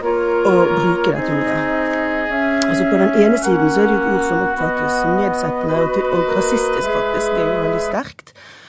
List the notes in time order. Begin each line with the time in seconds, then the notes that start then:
0.00 A#3 F4 A#4 C#5
1.13 C4 D#4 G#4 D#5
2.28 C#4 E5
3.41 A#3 F#4 F#5
4.55 B3 D#5
5.67 F#4 B4
6.26 A#3
6.81 G#3 G#4 E5